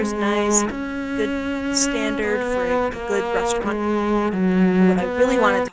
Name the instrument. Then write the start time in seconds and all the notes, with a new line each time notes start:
cello
0.00 G#3
0.70 C#4
2.23 B3
2.92 A#3
3.63 G#3
4.32 F#3
4.98 B3